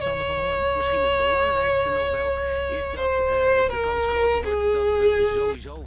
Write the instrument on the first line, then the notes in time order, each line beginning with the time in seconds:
violin
0.00 C#5
2.96 C5
3.69 A#4
4.44 G#4